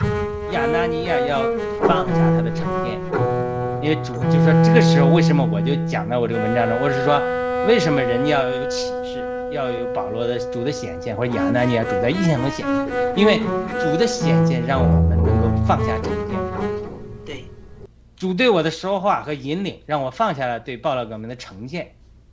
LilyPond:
\new Staff \with { instrumentName = "double bass" } { \time 4/4 \tempo 4 = 114 gis4 ais4 b8 ais8 gis8 fis8 | e4 fis4 b,2 | e1 | b1~ |
b1~ | b4. cis'8 dis'8 b8 e'8 dis'8 | cis'8 b8 a8 fis8 b4 e4 | e,4 a,4 a8 gis8 fis8 gis8 | }